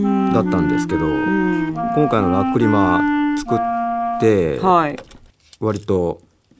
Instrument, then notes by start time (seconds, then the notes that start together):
clarinet
0.00 C4
0.43 D4
0.86 D#4
1.72 A#3
2.16 C4
2.58 D4
3.44 A#3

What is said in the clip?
だったんですけど今回のラックリマ作って、はい、割と、